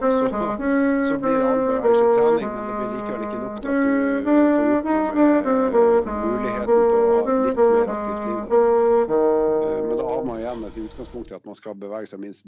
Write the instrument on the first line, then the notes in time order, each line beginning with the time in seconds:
bassoon
0.00 C4
0.31 G#3
0.58 C#4
1.21 C4
1.82 A#3
2.39 G#3
3.62 C#4
4.24 D4
4.83 D#4
5.13 D4
5.43 C4
5.71 A#3
6.05 G#3
6.65 A#3
7.24 C4
7.55 A#3
7.85 G#3
8.49 A#3
9.07 D#3